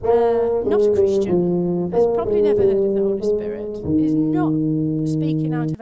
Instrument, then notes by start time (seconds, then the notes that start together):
tuba
0.02 A#3
0.64 G#3
0.95 G3
1.28 F3
1.93 A#3
2.25 G#3
2.57 G3
3.20 G#3
3.84 D#3